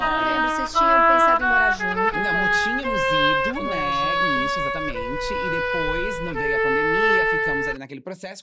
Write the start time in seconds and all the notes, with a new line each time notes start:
0.00 D#4
0.74 E4
1.40 F#4
1.79 G#4
1.95 A4
2.12 G#4
2.83 C5
3.54 C#5
4.94 B4
6.34 A4